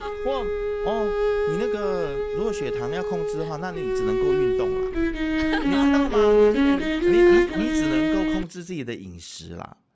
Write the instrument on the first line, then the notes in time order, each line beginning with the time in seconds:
viola
0.00 G#4
3.74 F#4
4.93 E4
5.14 D#4
5.62 C#4
6.11 G#3
6.55 C#4
6.79 D#4
7.01 F4
7.49 D#4